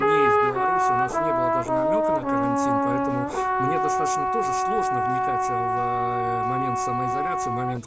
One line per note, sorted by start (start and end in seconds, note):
0.00 0.53 G#4
0.54 1.09 F#4
1.12 1.66 E4
1.66 2.22 D#4
2.22 3.33 C#4
3.35 7.77 F#4